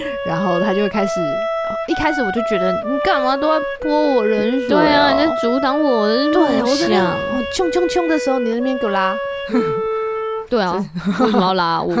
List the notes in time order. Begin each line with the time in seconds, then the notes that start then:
0.00 C#5
0.92 E5
1.88 F#5
2.36 E5
2.83 D5
3.29 C#5
3.79 B4
4.73 E5
5.67 D5
6.62 C#5
7.58 B4
8.58 C#5
9.51 A4